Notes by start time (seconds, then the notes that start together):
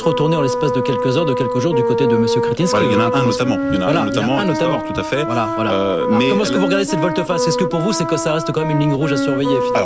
0.00 B3
1.69 A#3
2.57 B3
3.39 C#4
4.28 D#4
5.13 E4
5.98 B3
6.41 C#4
6.87 D#4
7.28 B3
7.69 E4
8.55 D#4
8.98 C#4
9.42 B3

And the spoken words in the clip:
retournés en l'espace de quelques heures, de quelques jours, du côté de M. Kretinsky. Voilà, il y en a un notamment. Il y en a Voilà, un en a notamment. un notamment. Tout à fait. Voilà, voilà. Euh, mais comment est-ce que vous regardez cette volte-face? Est-ce que pour vous, c'est que ça reste quand même une ligne rouge à surveiller finalement?